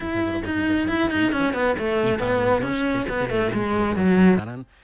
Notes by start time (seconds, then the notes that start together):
0.00 E4
0.45 D#4
0.88 E4
1.10 D#4
1.32 C#4
1.53 B3
1.78 A3
2.19 B3
2.62 C#4
3.08 B3
3.29 A3
3.53 G#3
3.96 F#3